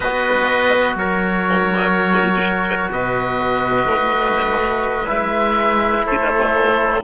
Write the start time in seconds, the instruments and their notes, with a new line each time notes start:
0.00 cello B3, trombone F#4, trumpet B4, oboe D#5
0.95 cello F#3, trumpet A#4, oboe C#5
2.91 cello B2, trumpet B4, oboe D#5
3.85 cello A3
5.05 cello G#3, trombone E4, oboe E5
6.05 cello A3, trumpet A4, oboe C5